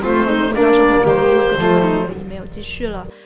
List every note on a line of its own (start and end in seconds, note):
0.00 0.53 A3
0.00 0.51 C4
0.00 0.27 F4
0.07 0.54 C5
0.27 0.52 D#4
0.53 1.05 A#3
0.53 1.58 A#3
0.53 1.04 D4
0.53 1.06 D5
1.04 1.56 D#3
1.04 1.55 G4
1.04 2.10 C5
1.58 2.09 F3
1.58 2.09 A3
1.58 1.81 F4
1.81 2.06 D#4